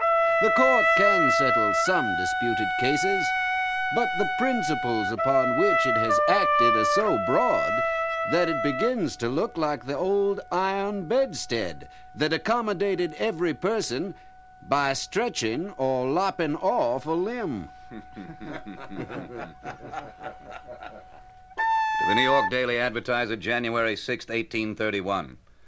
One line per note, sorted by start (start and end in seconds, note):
0.00 1.85 E5
1.85 5.13 F#5
5.17 6.08 E5
6.08 7.01 D5
7.06 8.93 E5
8.93 21.57 F#5
21.57 22.51 A5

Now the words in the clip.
The court can settle some disputed cases, but the principles upon which it has acted are so broad that it begins to look like the old iron bedstead that accommodated every person by stretching or lopping off a limb. to the New York Daily Advertiser, January 6, 1831.